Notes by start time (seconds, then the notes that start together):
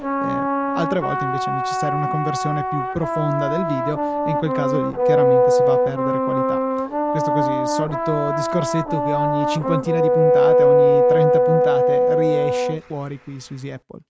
0.00 C#4
1.01 F#4
2.98 E4
3.94 D4
4.44 C4
4.94 B3
5.92 C4
6.89 D4
7.90 E4
8.86 D4
9.61 C4
9.83 B3